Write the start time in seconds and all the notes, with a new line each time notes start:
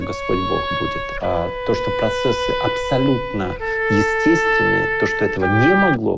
0.00 C#5
1.22 B4
3.59 A4
5.39 G4